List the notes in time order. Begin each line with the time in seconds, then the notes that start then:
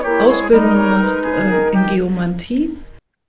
0.00 A#3 E4 G4 C#5
0.27 G#3 G#4
0.50 G3 D#4 A#4 D#5
0.74 C#5
0.99 G#3 B4
1.22 G#4
1.46 D#3 A#4
1.73 G4